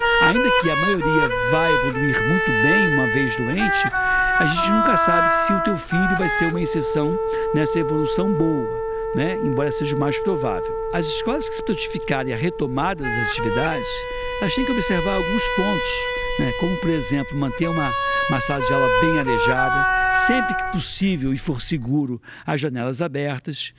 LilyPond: \new Staff \with { instrumentName = "oboe" } { \time 4/4 \tempo 4 = 92 ais'8 b'8 cis''8 ais'8 b'4 a'4~ | a'4. g'8 fis'4 e'4~ | e'4 fis'8 gis'8 a'2~ | a'1~ |
a'1 | gis'8 ais'8 b'2.~ | b'2. cis''4~ | cis''8 b'4 ais'8 fis'2 | }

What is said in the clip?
Ainda que a maioria vai evoluir muito bem uma vez doente, a gente nunca sabe se o teu filho vai ser uma exceção nessa evolução boa, né? embora seja mais provável. As escolas que se notificarem a retomada das atividades, elas têm que observar alguns pontos, né? como, por exemplo, manter uma, uma sala de aula bem arejada, sempre que possível e for seguro, as janelas abertas,